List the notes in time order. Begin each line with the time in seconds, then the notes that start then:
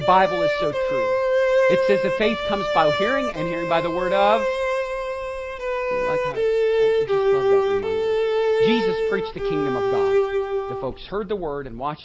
0.00 D5
0.72 C5
2.21 D5
3.34 C5
5.59 B4
6.34 A4
7.07 G4
7.82 A4
9.37 G4